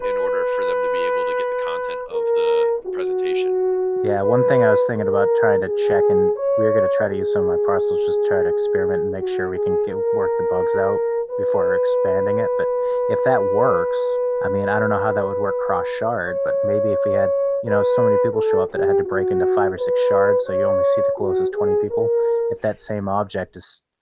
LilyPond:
\new Staff \with { instrumentName = "horn" } { \time 4/4 \tempo 4 = 85 b'2. ais'4 | fis'2 b'4 ais'4 | gis'4 cis''4 gis'2~ | gis'4 fis'8 gis'8 ais'2 |
b'1~ | b'2. cis''4~ | cis''4 b'4 a'8 g'8 fis'4 | b'4 cis''4 fis'8 gis'8 ais'4 | }